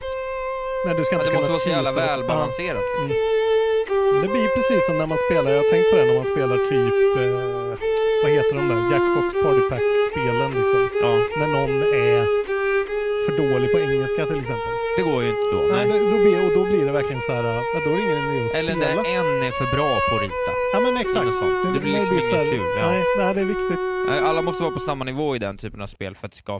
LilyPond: \new Staff \with { instrumentName = "violin" } { \time 4/4 \tempo 4 = 77 c''2.~ c''8 b'8 | a'4 g'8 c''4 b'8 a'4 | g'2 a'4 f'4 | g'8 gis'8 ais'8 g'8 gis'8 ais'8 gis'4 |
g'8 gis'2 ais'4 gis'8~ | gis'2 ais'2 | b'4 cis''4 b'4 fis'4 | ais'4 b'4 fis'2 | }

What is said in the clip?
Nej, du ska ja, inte det måste vara så jävla välbalanserat Ja. liksom. Mm. Ja, Men det blir precis som när man spelar, jag har tänkt på det när man spelar typ, eh, vad heter de där, Jackbox Party Pack-spelen liksom. Ja, När någon är för dålig på engelska till exempel. det går ju inte då. Nej. Nej. det, då blir, och då blir det verkligen så här, ja, då är det ingen idé att Eller spela. när en är för bra på att rita. Ja men exakt. sånt. Det blir när liksom så här- inget kul, ja. Nej, nej, det är viktigt. Alla måste vara på samma nivå i den typen av spel för att det ska